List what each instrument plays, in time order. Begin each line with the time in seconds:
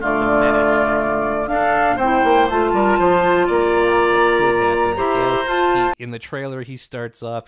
0.00 bassoon D3, clarinet A3, oboe F4, flute D5
1.47 bassoon D4, clarinet D4, oboe A4, flute F5
1.96 bassoon C4, oboe C5, flute G5
2.02 clarinet E4
2.24 bassoon A#3
2.49 bassoon A3, clarinet F4, flute A5
2.73 bassoon G3, oboe A#4
2.98 bassoon F3, oboe C5
3.46 bassoon A#3, oboe D5, flute A#5
4.94 bassoon E4, clarinet G4, oboe C5
5.45 clarinet F4, bassoon F4, flute A5